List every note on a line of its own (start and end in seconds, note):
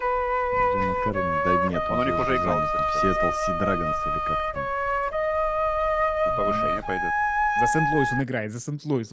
0.00 1.12 B4
1.13 1.70 C#5
1.72 4.53 D#5
4.53 5.10 C#5
5.10 6.80 D#5
6.82 8.21 G#5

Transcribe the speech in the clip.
Джей Маккарон, да нет, Он он, у них же уже играл, кстати, Seattle Sea Dragons или как там. На повышение пойдет. За Сент-Луис он играет, за Сент-Луис.